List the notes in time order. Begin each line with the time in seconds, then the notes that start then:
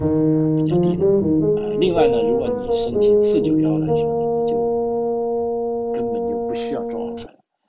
0.00 D#3
0.70 F3
0.99 G3
1.21 D#3
1.40 G#3
1.95 A#3
2.44 B3
2.67 A#3
2.93 G#3
3.41 D#3
3.86 A#3